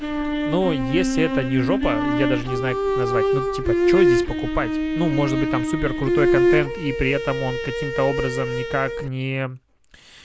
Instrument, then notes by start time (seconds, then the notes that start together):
viola
0.00 D4
0.61 C4
1.80 D4
2.45 G4
3.65 F4
4.27 D#4
6.05 F4
6.64 A#4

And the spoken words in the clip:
Но если это не жопа, я даже не знаю, как это назвать. Ну, типа, что здесь покупать? Ну, может быть, там супер крутой контент, и при этом он каким-то образом никак не